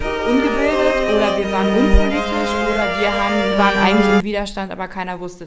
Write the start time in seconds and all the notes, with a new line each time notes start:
0.00 D#4 G4 A#4 D#5
0.35 D4
0.69 C4 C5
1.08 D5
1.41 G3 A#4 D#5
2.09 G#3 C5 F5
2.80 A#3 A#4 D5
3.53 G3 G5
3.89 G#4 F5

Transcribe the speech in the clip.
ungebildet oder wir waren unpolitisch oder wir haben, waren eigentlich im Widerstand, aber keiner wusste